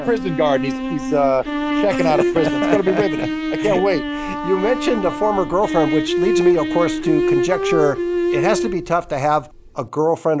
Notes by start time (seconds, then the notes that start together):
0.00 C4
1.45 D4
1.88 C4
2.11 F4
2.34 D4
2.82 D#4
3.73 D4
5.63 D#4
6.07 F4
6.54 D#4
7.03 F4
7.48 G4
7.95 F4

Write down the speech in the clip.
a prison guard, and he's he's uh, checking out of prison. It's going to be riveting. I can't wait. You mentioned a former girlfriend, which leads me, of course, to conjecture it has to be tough to have a girlfriend